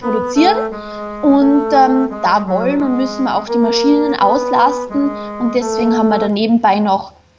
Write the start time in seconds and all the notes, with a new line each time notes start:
0.01 B3
0.35 A3
0.70 G#3
1.39 A3
2.10 G#3
2.46 F#3
2.77 G#3
3.47 A#3
4.17 B3
4.89 G#3
5.59 A3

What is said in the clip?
produzieren. Und ähm, da wollen und müssen wir auch die Maschinen auslasten. Und deswegen haben wir da nebenbei noch